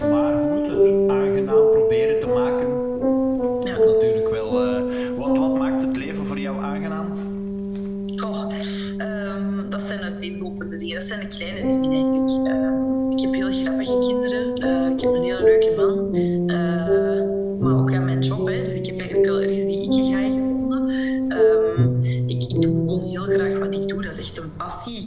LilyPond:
\new Staff \with { instrumentName = "tuba" } { \time 4/4 \tempo 4 = 80 d'4 g4 a4 b4 | c'8 b8 a4 b4 c'4 | g1~ | g2.~ g8 c'8~ |
c'2~ c'8 b4 c'8 | b8 a8 g8 f4 g4 c8~ | c8 fis4 g4 c'4.~ | c'8 a8 b,4 e8 fis8 g4 | }